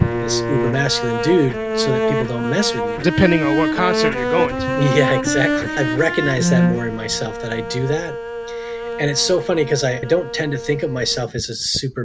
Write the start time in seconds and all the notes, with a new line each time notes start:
0.00 A#2
0.74 A#3
1.52 A3
2.25 A#3
3.02 D#4
3.75 A3
4.13 B3
4.49 C4
5.24 D4
5.64 D#4
5.99 F4
6.38 F3
6.74 A#3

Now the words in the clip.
this uber masculine dude so that people don't mess with you. Depending on what concert you're going to. Yeah, exactly. I've recognized that more in myself that I do that. And it's so funny because I don't tend to think of myself as a super